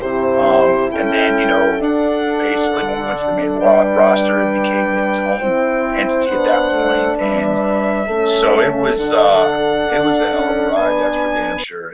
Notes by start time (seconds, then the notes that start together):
0.00 C3 E4 G4 C5
0.91 C#4 A4 G5
1.78 D4 F#5
2.71 D3
3.59 G3 B4 G5
5.39 C4 E4 C5
6.26 B3 D4 F#5
6.70 A3
7.18 G3 B4 E5
8.06 A3 C#4 A4
8.96 D3 D4 F#5
9.85 D4
10.31 C#4
10.76 B3 B4 G#5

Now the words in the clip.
Um, and then, you know, basically when we went to the main ro- roster, it became its own entity at that point. And so it was, uh, it was a hell of a ride. That's for damn sure.